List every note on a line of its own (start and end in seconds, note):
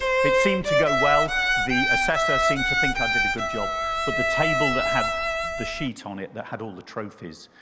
0.00 0.61 C5
0.64 0.85 D5
0.86 1.28 E5
1.28 1.69 F#5
1.69 2.11 G5
2.14 2.55 E5
2.55 2.95 F#5
2.95 3.37 G5
3.38 5.88 E5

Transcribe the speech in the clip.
It seemed to go well. The assessor seemed to think I did a good job, but the table that had the sheet on it that had all the trophies.